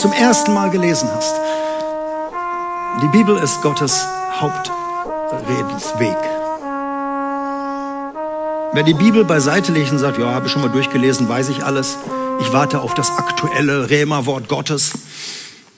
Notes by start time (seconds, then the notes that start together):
0.00 D4
0.75 D#4
2.32 F4
3.89 F#4
4.66 F4
5.07 D#4
5.43 C#4
5.83 D#4
6.60 C#4
8.13 D#4
8.95 C#4
12.07 C4
12.87 F4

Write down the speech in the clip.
zum ersten Mal gelesen hast. Die Bibel ist Gottes Hauptredensweg. Wer die Bibel beiseite legt und sagt, ja, habe ich schon mal durchgelesen, weiß ich alles, ich warte auf das aktuelle Rema-Wort Gottes,